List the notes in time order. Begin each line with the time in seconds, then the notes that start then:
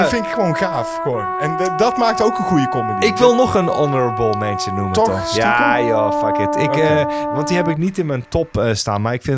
0.00 E4
1.13 F#4
5.03 E4
5.57 D4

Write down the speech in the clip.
Dat vind ik gewoon gaaf, gewoon. En dat maakt ook een goede comedy. Ik wil nog een honorable mention noemen, Toch? toch? Ja, joh, fuck it. Ik, eh, want die heb ik niet in mijn top eh, staan, maar ik vind